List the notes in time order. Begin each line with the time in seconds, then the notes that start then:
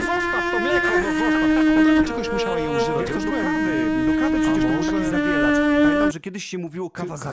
0.00 F4
1.03 D#4
2.05 A#3
3.10 D#4
5.12 D4